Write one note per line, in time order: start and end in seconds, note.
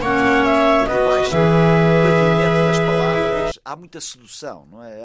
0.00 0.85 A#3
0.00 0.88 C#4
0.00 0.86 C#5
0.00 0.44 F#5
0.44 0.85 E5
0.85 1.30 B3
0.85 1.31 F#4
0.85 3.52 B4
0.85 1.28 D#5
1.30 3.12 E3
1.30 3.52 G#4
1.30 3.52 E5
3.13 3.32 E4
3.32 3.52 D#4